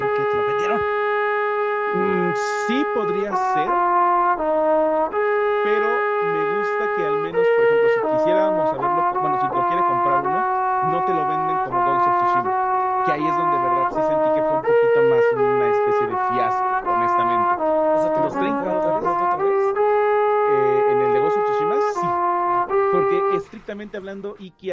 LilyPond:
\new Staff \with { instrumentName = "trombone" } { \time 4/4 \tempo 4 = 82 gis'1~ | gis'8 fis'8 f'4 dis'4 gis'4~ | gis'2 ais'4 dis'4 | f'8 fis'8 f'4 fis'2 |
f'4 fis'4 f'4 dis'4 | ais'4 gis'4 fis'4 f'4 | dis'4 cis'8 dis'8 f'8 g'8 gis'4~ | gis'2 f'4 g'4 | }